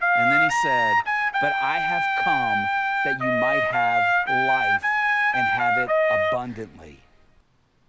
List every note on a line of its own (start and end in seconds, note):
0.00 0.49 F5
0.49 1.03 A#5
1.05 1.31 G#5
1.33 3.20 G5
3.20 3.72 D#5
3.72 4.26 F5
4.26 4.80 G5
4.81 5.33 G#5
5.33 5.59 G5
5.59 5.86 F5
5.87 6.40 D#5